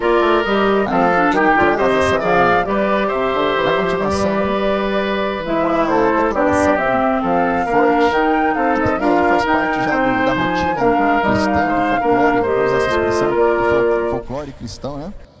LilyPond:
<<
  \new Staff \with { instrumentName = "flute" } { \time 4/4 \tempo 4 = 135 d''4 dis''4 f''4 g''4 | dis''4 f''4 d''4 e''4~ | e''4 d''2.~ | d''16 e''4 c''4 d''4 e''8.~ |
e''16 f''2 g''4 f''8 dis''16~ | dis''16 f''4 g''2 gis''8.~ | gis''16 f''4 dis''8 f''2~ f''16 | dis''2 d''2 | }
  \new Staff \with { instrumentName = "oboe" } { \time 4/4 ais'2 a'4 g'4 | c''4 d''4 b'4 c''4~ | c''4~ c''16 b'2~ b'8.~ | b'4~ b'16 a'4 g'4.~ g'16~ |
g'16 a'4 ais'2 a'8.~ | a'16 ais'2 c''4.~ c''16~ | c''16 ais'2 c''8. ais'4 | c''2 ais'2 | }
  \new Staff \with { instrumentName = "clarinet" } { \time 4/4 f'4 g'4 c'8 d'8 dis'8 f'8 | g'4 gis'4 g'2~ | g'1~ | g'16 e'2 d'4 c'8.~ |
c'4~ c'16 d'4 dis'4.~ dis'16~ | dis'16 f'4 dis'2~ dis'8.~ | dis'16 d'4 dis'4.~ dis'16 d'4 | g'4 f'2. | }
  \new Staff \with { instrumentName = "bassoon" } { \time 4/4 ais8 a8 g4 f4 dis8 d8 | c4 f4 g4 c8 d8 | e8 f8 g2.~ | g16 gis4 a4 b4 c'8.~ |
c'16 f4 ais4 dis4 c'8.~ | c'16 d'4 dis'4 c'4 f8.~ | f16 ais8 gis8 g4 gis8. ais4~ | ais4 a4 ais2 | }
>>